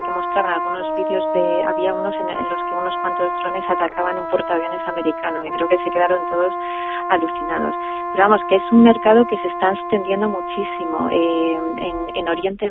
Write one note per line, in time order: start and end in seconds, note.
0.00 0.78 F4
0.78 2.33 D#4
2.33 3.89 F4
3.90 5.46 E4
5.48 12.46 F4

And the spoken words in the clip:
que mostraban, algunos vídeos de, había unos en, los que unos cuantos drones atacaban un portaaviones americano y creo que se quedaron todos alucinados. Pero vamos, que es un mercado que se está extendiendo muchísimo. Eh, en, en, Oriente